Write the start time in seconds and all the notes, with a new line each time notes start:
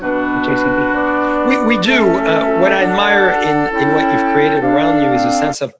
0.00 B2 D4 F#4 B4
0.93 B3 D5
1.83 A3 C#4 A4 E5
2.77 D4 F#5
3.70 C#4 E4 G5
4.60 D4 F5
5.07 C4